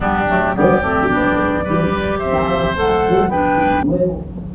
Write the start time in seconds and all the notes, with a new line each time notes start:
0.00 G3 B3 D4 G4
0.28 F#3 A3
0.54 G3 B3 G4 D5
0.81 A3 C4
1.08 B3 D4
1.64 G3 G4 B4
2.18 C4 C5 E5
2.75 A3 A4 F#5
3.28 B3 D4 B4 G5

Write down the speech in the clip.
Fue una revolución para hacer un nuevo,